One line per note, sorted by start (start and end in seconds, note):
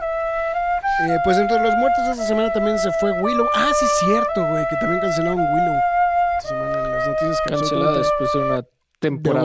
0.00 0.54 E5
0.54 0.80 F5
0.82 1.07 G5
1.07 2.14 F5
2.17 3.22 E5
3.22 4.28 D5
4.28 5.35 E5
5.35 6.42 F5
6.43 7.50 D#5
7.51 8.57 D5